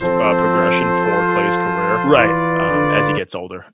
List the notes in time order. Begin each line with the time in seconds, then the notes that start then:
0.00 F3 C4 A4 C5
1.08 F4
2.15 E3 B4 D5
2.67 D3